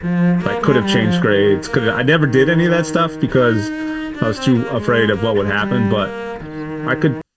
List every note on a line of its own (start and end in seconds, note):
0.02 0.41 F3
0.41 0.61 A#3
0.61 0.82 G#3
0.82 1.02 G3
1.02 1.23 F3
1.26 1.64 D#3
1.64 2.05 A#3
2.05 3.29 D#3
3.30 4.13 D#4
4.14 4.35 D4
4.35 4.56 C4
4.56 4.76 A#3
4.77 5.13 G#3
5.13 5.34 A#3
5.38 5.58 G#3
5.60 5.99 G3
5.99 6.40 A#3
6.40 7.22 D#3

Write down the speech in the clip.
I could have changed grades. Could I never did any of that stuff because I was too afraid of what would happen. But I could